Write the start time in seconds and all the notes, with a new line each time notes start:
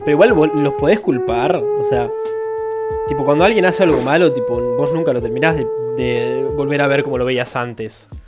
0.00 G#4
1.04 F#4
1.56 G#4
2.06 A4
4.13 B4
5.19 A4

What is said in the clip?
Pero igual vos los podés culpar, o sea, tipo cuando alguien hace algo malo, tipo vos nunca lo terminás de, de volver a ver como lo veías antes.